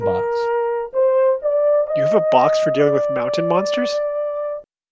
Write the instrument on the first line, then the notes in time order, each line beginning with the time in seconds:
horn
0.00 A#4
0.93 C5
1.41 D5
1.87 D#5
2.78 D5